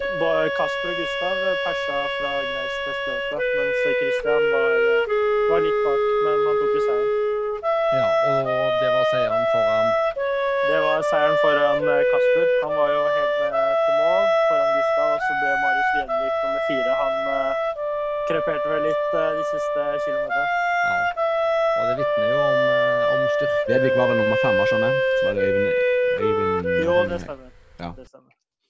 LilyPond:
\new Staff \with { instrumentName = "clarinet" } { \time 4/4 \tempo 4 = 71 cis''1 | b'4 ais'4 gis'2~ | gis'4 e''4 dis''4 e''4 | cis''4 d''4 b'4 d''4 |
e''2 fis''4 e''4~ | e''4 d''2. | f''4 e''4 d''2 | c''2 b'4 a'8 b'16 c''16 | }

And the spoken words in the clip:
Kasper og Gustav persa fra Gneis-testløpet, mens Christian var, eh, var, litt bak. Men han tok jo seieren. Ja, og det var seieren foran Det var seieren foran eh, Kasper. Han var jo helt med til mål foran Gustav, og så ble Marius Wiedvik nummer fire. Han kreperte vel litt uh, de siste kilometerne. Ja, og det vitner jo om, uh, om styrke. Vedvik var vel nummer fem, var skjønner jeg? Så var det Øyvind, Øyvind Jo, det stemmer. Ja. Det stemmer.